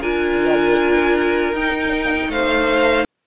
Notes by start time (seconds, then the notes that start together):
0.00 D4 F4 A#4 G#5
1.52 D#4 G5
2.28 A3 C5 F5